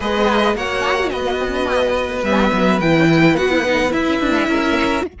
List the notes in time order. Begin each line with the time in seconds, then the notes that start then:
0.00 G#3 G#4 B4 D#5
0.55 A#3 F#4 C#5 F#5
1.09 B3 B4 D#5
2.23 G3 B3 E5
2.52 F#3
2.79 E3 E4 G5
3.36 B3 F#4 F#5
3.50 E4
3.65 D#4
3.88 E4 E5
4.20 D4
4.47 C#4 A#4